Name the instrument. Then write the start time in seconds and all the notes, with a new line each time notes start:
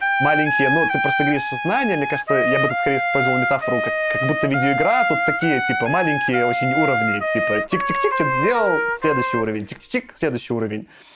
trumpet
0.00 G5
0.45 G#5
0.89 G5
1.33 G#5
2.27 D#5
2.70 F5
3.60 D#5
4.53 F5
5.40 F#5
5.85 G#5
6.32 F5
7.20 D#5
7.70 C#5
8.11 C5
8.53 A#4
9.02 C5